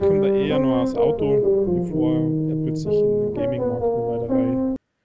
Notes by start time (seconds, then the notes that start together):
0.00 G3
0.49 C4
0.95 A#3
1.18 G#3
1.43 G3
1.66 F3
1.89 D#3
2.85 G#3
3.36 C#4
3.58 B3
3.80 A#3
4.28 C4